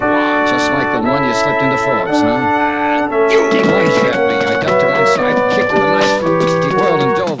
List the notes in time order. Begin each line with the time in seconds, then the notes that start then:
0.00 D4 F#4 A4 D5
1.03 C#4 E4 E5
2.05 D4 F#5
3.09 A3 C#4 E5
3.63 B4
4.11 A#3 C#5 F#5
4.65 F#3 B3 E5
4.95 A#3
5.16 B3 D5
5.69 G3 D4 B4
6.21 E3 G4 C#5
6.70 F#3 F#4 A#4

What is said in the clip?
one. Just like the one you slipped into Forbes, huh? And you! He lunged at me. I ducked to one side and kicked at the knife. He whirled and dove,